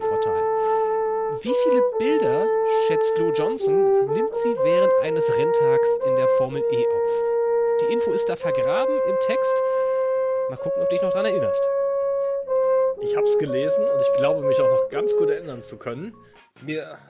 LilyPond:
\new Staff \with { instrumentName = "horn" } { \time 4/4 \tempo 4 = 125 a'2. b'4 | a'2.~ a'8 g'8~ | g'8 a'8 ais'8 c''4 ais'4.~ | ais'8 c''4 ais'2~ ais'8~ |
ais'4. c''2~ c''8~ | c''2 cis''2~ | cis''2 c''4 gis'4 | cis''2 c''4 gis'4 | }